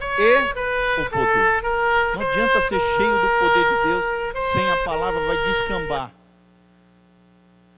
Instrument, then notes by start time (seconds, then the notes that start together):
oboe
0.00 C#5
0.55 B4
1.11 A4
1.62 A#4
2.19 C5
2.71 A#4
4.34 C5
4.90 A#4